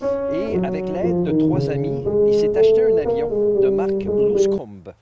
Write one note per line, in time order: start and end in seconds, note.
0.01 0.52 C#4
0.53 1.02 F#3
1.02 1.27 F3
1.27 1.52 D#3
1.53 2.04 C#3
2.05 2.53 G#3
2.53 3.04 A3
3.04 3.30 A#3
3.30 3.54 G#3
3.54 4.05 G3
4.06 4.32 G#3
4.33 4.58 G3